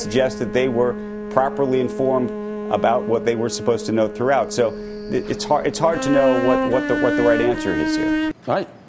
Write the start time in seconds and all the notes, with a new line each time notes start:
0.00 G#3
5.94 C4
6.71 D4
7.54 D#4